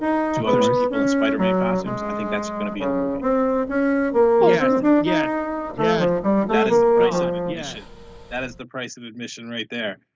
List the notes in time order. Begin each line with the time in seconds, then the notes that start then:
0.00 D#4
0.44 B3
0.90 C#4
1.37 F#3
1.84 G#3
2.78 C#3
3.20 C4
3.69 C#4
4.13 A#3
4.58 C4
4.82 D4
5.04 D#4
5.78 A3
5.98 F3
6.23 G3
6.47 A3
6.68 A#3
7.10 F3